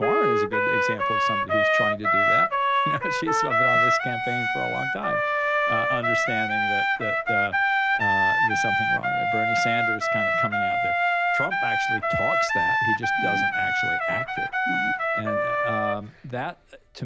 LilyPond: \new Staff \with { instrumentName = "trumpet" } { \time 4/4 \tempo 4 = 120 gis'4 b'4 cis''4 dis''4 | e''4 cis''4 b'8 a'8 e''4 | fis''2 d''2 | e''8 fis''8 g''4 e''8 f''8 g''4 |
a''4 g''4 f''2 | e''4 f''2 g''4 | e''4 a''4 g''4 fis''4 | e''8 fis''16 g''16 fis''4 e''8 d''4. | }